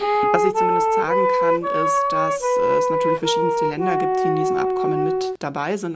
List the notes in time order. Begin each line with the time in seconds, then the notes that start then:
0.00 G#4
0.52 A4
1.06 B4
1.60 C#5
2.39 B4
3.21 A#4
3.74 F#4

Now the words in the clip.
was ich zumindest sagen kann, ist, dass äh, es natürlich verschiedenste Länder gibt, die in diesem Abkommen mit dabei sind.